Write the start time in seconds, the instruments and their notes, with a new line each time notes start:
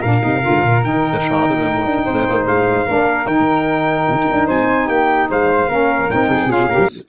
0.00 tuba A#2, saxophone D4, flute A#4, trumpet F5
0.19 tuba C3, saxophone D#4
0.40 tuba D3, saxophone F4
0.63 tuba A#2
0.83 tuba D#3, saxophone D#4, trumpet G5
1.62 tuba D#4
1.85 tuba D4
2.04 tuba C4, flute C5
2.28 tuba A#3
2.46 tuba G#3, trumpet F5
2.85 tuba A#3, saxophone D4, flute A#4
3.26 tuba D#3, saxophone D#4, trumpet G5
4.07 tuba D#4
4.31 tuba D4
4.46 tuba C4, flute C5, trumpet G#5
4.85 tuba A#3, flute G4, trumpet G5
5.29 tuba G#3, flute C5, trumpet F5
5.68 tuba A#3, saxophone C#4, flute A#4
6.10 tuba C4, saxophone D#4, trumpet G5
6.29 flute G#4
6.48 tuba C#4, saxophone F4, trumpet F5
6.69 saxophone G4, flute A#4